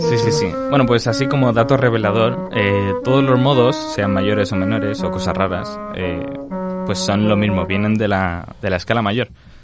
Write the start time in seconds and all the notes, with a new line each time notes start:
0.00 A#3
0.49 C4
1.04 C#4
1.54 C#3
2.01 F#3
2.51 B3
3.01 C#4
3.50 D#4
3.99 C4
4.49 C#4
4.97 F#3
5.47 G#3
5.96 C#3
6.49 F#3
7.21 F3
7.46 F#3
7.68 G#3